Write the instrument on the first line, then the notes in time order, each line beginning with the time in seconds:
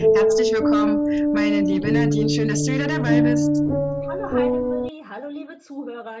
tuba
0.00 A3
0.60 D4
1.84 D3
3.06 D4
3.69 C#4
4.32 B3